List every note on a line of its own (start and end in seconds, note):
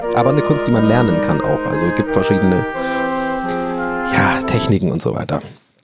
0.00 0.34 A#3
0.00 0.70 F4
0.00 1.70 A#4
0.00 0.68 D5
0.37 0.71 G#3
0.69 1.38 G3
0.69 2.72 D#4
0.69 1.02 D#5
1.03 1.37 D5
1.38 2.05 G#3
1.38 2.04 C5
1.70 2.04 G#4
2.04 2.73 D#3
2.04 3.75 G4
2.04 2.71 A#4
2.73 3.41 E3
2.73 4.71 C4
2.73 3.40 C5
3.42 4.06 F3
3.42 4.10 G#4
3.76 4.41 F4
4.06 4.71 C3
4.06 4.41 G4
4.41 4.71 E4
4.41 4.71 A4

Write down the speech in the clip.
Aber eine Kunst, die man lernen kann auch. Also es gibt verschiedene ja, Techniken und so weiter.